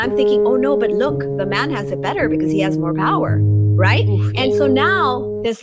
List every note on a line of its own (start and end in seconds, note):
0.02 1.08 G#3
1.08 2.17 C#3
2.19 3.27 D#3
3.27 4.36 G#2
4.38 5.46 G#3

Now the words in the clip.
I'm thinking, Oh, no, but look, the man has it better because he has more power. Right. Oof, yeah. And so now there's